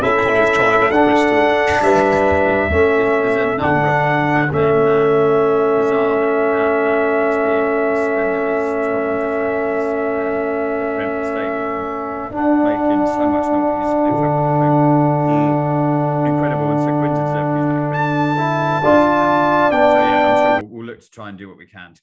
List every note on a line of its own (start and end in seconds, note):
0.00 0.90 C#4
0.00 0.91 E4
0.00 1.82 A4
0.00 0.91 E5
0.90 1.80 D4
0.90 2.70 D4
0.90 1.80 F#5
1.81 2.70 G3
1.81 2.70 B4
1.81 3.61 E5
2.70 3.60 A3
2.70 3.57 C#4
2.70 18.82 A4
3.57 4.50 D3
3.57 4.47 D4
3.57 4.52 F#5
4.51 12.30 A3
4.51 12.31 C#4
4.51 12.35 E5
12.30 14.09 D4
12.30 18.36 D4
12.30 17.93 F#5
14.10 18.81 D3
17.93 19.71 A5
18.37 18.82 E4
18.82 19.71 D4
18.82 19.71 F4
18.82 20.61 D5
19.71 20.61 B3
19.71 20.60 D4
19.71 20.60 G5